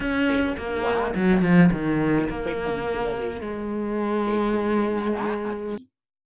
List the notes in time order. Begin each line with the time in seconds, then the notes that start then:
0.00 C#4
0.57 A#3
1.14 F#3
1.42 F3
1.72 D#3
2.29 A#3
3.40 G#3